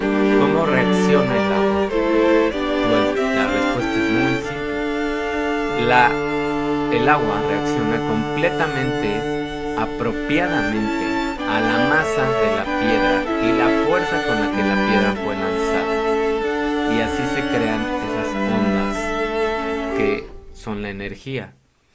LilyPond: <<
  \new Staff \with { instrumentName = "violin" } { \time 4/4 \tempo 4 = 95 g'4 d''2 c''4 | d''4 e''8 f''8 g''4 f''4~ | f''2. fis''4~ | fis''1~ |
fis''8 g''8 a''4 g''4 e''4 | g''4 e''4 fis''4 g''4 | e''2 fis''2~ | fis''4 e''2. | }
  \new Staff \with { instrumentName = "violin" } { \time 4/4 d'4 a'4 ais'4 a'4 | g'2 a'2~ | a'1~ | a'1~ |
a'2 d''4 cis''4 | b'4 a'2 b'4 | a'1 | b'2 a'4. g'8 | }
  \new Staff \with { instrumentName = "viola" } { \time 4/4 ais4 d'4 g'4 e'4 | d'4 c'8 d'8 e'4 d'4~ | d'1~ | d'1~ |
d'4 e'4 d'4 a'4 | d'4 e'4 d'2 | cis'2 d'2~ | d'2. cis'4 | }
  \new Staff \with { instrumentName = "cello" } { \time 4/4 g4 fis4 g4 a4 | b4 c'4 cis'4 d'4~ | d'4 d2.~ | d1 |
d'4 cis'4 b4 a4 | b4 cis'4 d'4 g4 | a2 d'4 cis'4 | b8 a8 g4 a2 | }
>>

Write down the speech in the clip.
¿Cómo reacciona el agua? Bueno, la respuesta es muy simple. El agua reacciona completamente, apropiadamente, a la masa de la piedra y la fuerza con la que la piedra fue lanzada. Y así se crean esas ondas que son la energía.